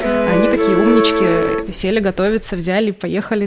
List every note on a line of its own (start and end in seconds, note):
0.00 0.57 G#3
0.00 0.29 B3
0.00 0.56 B4
0.00 0.27 E5
0.28 1.68 E4
0.28 0.55 D5
0.56 1.66 A3
0.56 1.65 A4
0.56 1.67 C#5